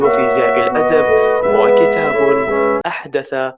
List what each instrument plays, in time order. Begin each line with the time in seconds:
0.00 tuba A#3, trombone F#4, horn C#5, trumpet E5
0.69 tuba B3, horn B4, trumpet D#5
1.06 tuba A3
1.42 tuba G#3, trombone B3, trumpet E5
2.12 tuba A3, trombone E4, horn C#5
2.46 tuba G#3, trombone C#4, horn B4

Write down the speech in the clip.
وفيزياء الأدب وكتاب أحدث